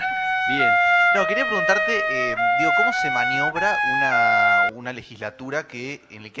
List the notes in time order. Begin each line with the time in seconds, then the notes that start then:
0.00 F#5
0.59 F5
1.18 D#5
2.36 F5
2.91 F#5
3.55 G#5
4.11 F5